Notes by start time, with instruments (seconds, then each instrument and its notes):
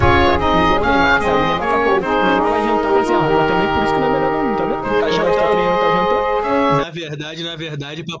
0.00 double bass C#4, saxophone F4 G#4, oboe C#5
0.38 double bass C4, saxophone D#4, oboe D#5
0.80 saxophone C#4, double bass C#4, oboe F5
1.20 double bass G#3, saxophone C4, oboe D#5
1.60 double bass A#3, saxophone C#4, oboe C#5
1.82 saxophone G4
2.00 double bass C4, saxophone D#4 G#4, oboe C5
2.21 double bass C#4
2.41 double bass D#4, oboe A#4
2.84 saxophone G4
3.03 saxophone F4
3.19 double bass D#3, saxophone G4
4.82 double bass G#3, saxophone G#4, oboe C5
5.04 saxophone A#4, oboe C#5
5.22 saxophone G#4 C5, oboe D#5
6.43 double bass C#4, saxophone C#5, oboe E5